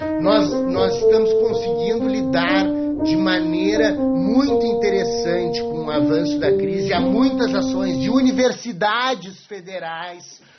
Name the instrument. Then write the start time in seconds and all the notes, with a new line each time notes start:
tuba
0.00 D#4
0.23 D4
0.50 C4
0.76 A#3
0.99 A3
1.50 A#3
1.99 C4
2.46 D4
2.98 D#4
3.74 D4
3.96 C4
4.47 A#3
5.93 D4
6.43 G3
6.97 C4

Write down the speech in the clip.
Nós, nós estamos conseguindo lidar de maneira muito interessante com o avanço da crise. Há muitas ações de universidades federais,